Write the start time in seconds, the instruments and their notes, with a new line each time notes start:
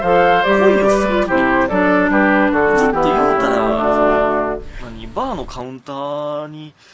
0.00 bassoon F3, clarinet A4, oboe C5, flute F5
0.43 bassoon G3, clarinet G4, flute D5
0.87 oboe B4
1.07 clarinet F4
1.26 bassoon C3, clarinet E4, oboe G4, flute C5
1.68 bassoon F#3, clarinet D4, oboe A4, flute D5
2.09 bassoon G3, oboe G4, flute B4
2.51 bassoon D3, oboe F#4, flute A4
2.73 clarinet C4
2.91 bassoon E3, clarinet B3, oboe E4, flute G4
3.15 bassoon D3
3.35 bassoon C#3, clarinet A3
3.56 bassoon A2
3.76 bassoon D3, oboe D4, flute F#4